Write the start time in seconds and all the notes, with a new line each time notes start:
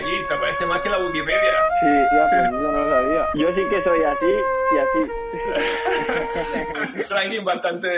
0.00 C#5
1.28 D#5
1.69 F5
2.50 D#5
3.37 C#5
4.20 C5
5.07 A#4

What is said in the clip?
Aquí, te aparece más que la Wikipedia. Sí, ya, pues yo no lo sabía. Yo sí que soy así y así. Un ranking bastante...